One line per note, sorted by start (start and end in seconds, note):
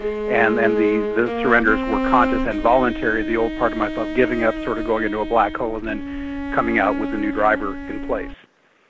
0.00 1.25 G#3
1.25 1.65 A#3
1.65 2.48 C4
2.48 5.82 D#4
5.85 8.34 C#4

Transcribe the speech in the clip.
and and the the surrenders were conscious and voluntary. The old part of myself giving up, sort of going into a black hole, and then coming out with the new driver in place.